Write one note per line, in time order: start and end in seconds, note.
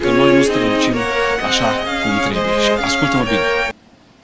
0.00 0.46 C#4
0.00 0.46 F4
0.00 0.91 G#4
0.00 0.47 C#5
0.46 0.92 C4
0.46 0.93 D#4
0.46 0.93 D#5
0.92 1.38 A#3
0.92 1.39 A#4
0.92 1.37 C#5
0.92 1.85 F#5
1.37 1.85 C4
1.37 3.26 G#4
1.37 2.07 D#5
1.85 2.32 C#4
1.85 2.32 F5
2.09 2.32 C#5
2.32 2.78 G#3
2.32 2.79 C5
2.32 2.76 D#5
2.76 3.23 C#4
2.76 3.71 C#5
2.76 3.22 F5
3.23 3.70 A#3
3.23 3.71 A#4
3.23 3.71 G5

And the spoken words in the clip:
că noi nu strălucim așa cum trebuie. Și ascultă-mă bine.